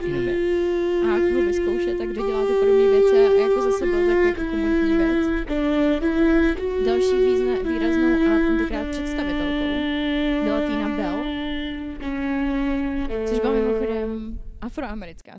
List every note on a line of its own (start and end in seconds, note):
0.00 2.18 F4
2.18 3.81 G4
3.81 4.35 F4
4.36 5.45 E4
5.48 6.00 D4
6.00 6.55 E4
6.57 7.64 F#4
7.64 8.71 E4
8.71 11.99 D4
12.01 13.09 C#4
13.09 14.18 A3